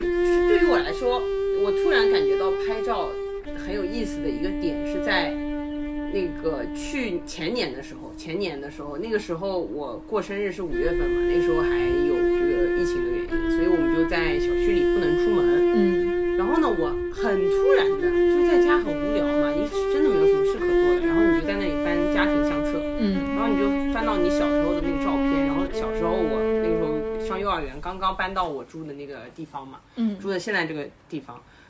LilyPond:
\new Staff \with { instrumentName = "viola" } { \time 4/4 \tempo 4 = 70 f'4 g'2. | d'1~ | d'8 dis'2.~ dis'8~ | dis'8 f'2. e'8~ |
e'8 f'2.~ f'8 | g'4 f'4 d'4 g'4 | f'8 e'8 d'2 cis'4 | d'4 cis'4 a2 | }